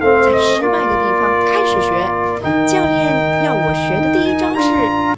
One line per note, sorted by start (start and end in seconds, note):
0.00 0.59 A3
0.00 0.62 C4
0.00 0.60 C5
0.00 0.31 F5
0.32 0.62 D#5
0.59 2.41 A#3
0.59 2.41 F4
0.59 5.14 A#4
0.59 2.43 D5
2.41 3.95 D#3
2.41 4.53 D#4
2.41 4.25 G5
3.96 4.56 D#4
4.25 4.54 G#5
4.54 5.14 D4
4.54 5.14 F4
4.54 5.14 A#5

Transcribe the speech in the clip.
在失败的地方开始学。”教练要我学的第一招是